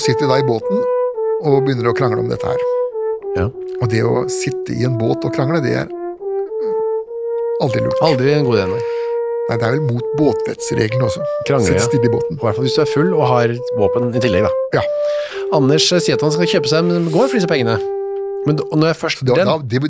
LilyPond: \new Staff \with { instrumentName = "horn" } { \time 4/4 \tempo 4 = 102 a'4 b'4 a'8 g'8 fis'4 | b'4 a'8 g'8 fis'2 | e'2 f'8 g'8 a'4 | ais'4 c''4 ais'2~ |
ais'4 a'4 ais'8 c''8 d''8 ais'8~ | ais'4 a'2 b'4 | c''4 d''4 g'4 a'4~ | a'4 g'2. | }